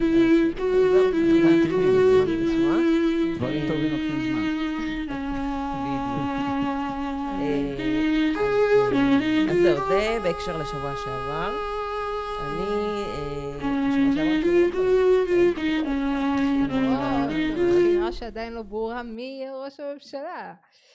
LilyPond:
\new Staff \with { instrumentName = "viola" } { \time 4/4 \tempo 4 = 106 e'4 fis'4 e'4 fis'4 | e'2 dis'2~ | dis'4 cis'2.~ | cis'4.~ cis'16 dis'4 gis'4 cis'16~ |
cis'16 dis'8 f'8 g'8 gis'2~ gis'16~ | gis'1 | cis'4 dis'8 f'8 fis'4 f'8 dis'8 | cis'4. c'8 cis'8 dis'8 f'4 | }